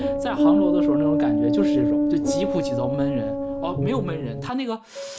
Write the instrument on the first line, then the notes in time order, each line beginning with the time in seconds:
tuba
0.00 C#4
0.36 D4
2.25 C#4
3.75 C#3